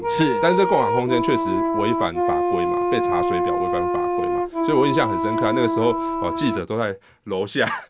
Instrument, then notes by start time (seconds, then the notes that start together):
saxophone
0.00 A#4
1.03 E4
2.10 F4
4.49 E4